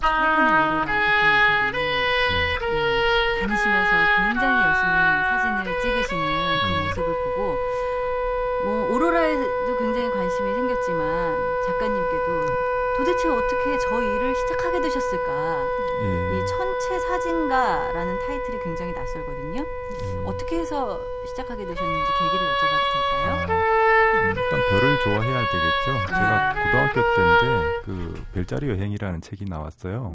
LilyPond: \new Staff \with { instrumentName = "oboe" } { \time 4/4 \tempo 4 = 69 dis'4 gis'4 b'4 ais'4 | gis'4 fis'4. b'8 cis''4 | b'1~ | b'1~ |
b'1~ | b'1~ | b'4 cis''2 a'4 | b'4 cis''4 fis'8 gis'8 ais'4 | }